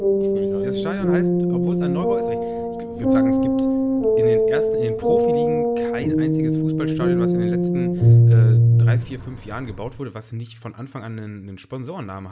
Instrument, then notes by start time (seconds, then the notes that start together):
tuba
0.00 G3
1.01 F3
2.01 A#3
3.02 C4
4.00 A3
5.01 A#3
6.02 D#3
6.99 F3
8.00 A#2